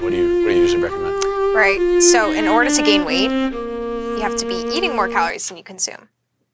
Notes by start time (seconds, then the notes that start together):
0.00 F4
0.89 G4
1.76 F4
2.21 D#4
2.60 D4
3.07 C4
3.52 A#3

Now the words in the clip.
What do you what do you usually recommend? Right. So, in order to gain weight, you have to be eating more calories than you consume,